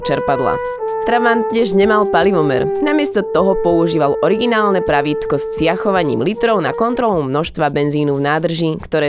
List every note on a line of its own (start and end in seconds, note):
0.00 0.79 B4
0.79 1.58 A4
1.58 3.16 G4
3.18 6.34 A4
6.34 7.12 A#4